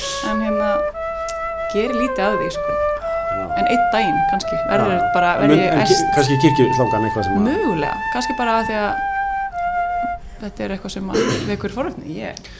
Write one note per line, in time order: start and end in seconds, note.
0.00 0.45 C#5
0.45 0.91 D5
0.93 1.85 E5
1.85 2.06 D5
2.06 2.53 C5
2.53 2.99 D5
3.00 3.47 E5
3.47 3.93 F5
3.93 4.40 G5
4.41 4.86 E5
4.86 5.32 F5
5.32 5.55 E5
5.55 5.78 F5
5.79 6.25 G5
6.25 7.16 A5
7.16 7.39 G5
7.45 8.82 A5
8.82 9.51 G5
9.51 10.20 F5